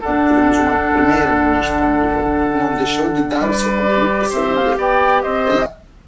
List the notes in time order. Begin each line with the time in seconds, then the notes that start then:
0.00 D4 A4 F#5
0.92 D3
3.39 G3 B4 D5
3.87 G4
4.29 C4 C5 E5
4.55 F5
4.77 B3 D5 G5
5.22 C4 C5 D#5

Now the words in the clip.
em que tivemos uma primeira ministra mulher, não deixou de dar o seu contributo por ser mulher. Ela,